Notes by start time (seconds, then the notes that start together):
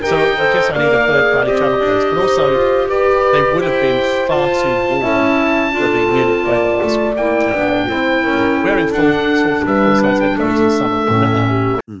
0.00 D#4 G4 A#4 G5
0.36 A4 C5
0.72 A#3 A#4 D5 F5
1.10 G#4
1.44 C4 G4 D#5
1.79 D4
2.16 D#4 C5
2.52 F4
2.88 G4 B4 D5
3.58 E4 C5 G5
4.29 F4 A5
5.00 C#4 E4 E5
5.71 D4 F4 A4
6.09 C4
6.44 A#3 D5
6.82 A3
7.16 A#3 E4 G5
7.52 B3 D4
7.88 C4 E4 C5
8.23 C#4 A#4
8.60 A4
8.90 D4 F#5
9.65 G3 B4 E5
10.02 F#5
10.19 G5
10.37 A3 A4 E5
11.08 A2 C#4
11.48 G4